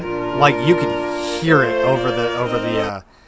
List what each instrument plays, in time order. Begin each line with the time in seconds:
0.00 cello A#2, horn D4, clarinet F4, violin A#4
0.98 cello A#3
1.44 cello A3, horn F4, clarinet C5, violin C5
1.95 cello A#3, violin D5
2.19 clarinet A#4
2.42 cello C4, horn D#4, violin D#5
2.70 clarinet A4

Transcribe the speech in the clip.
like you could hear it over the over the uh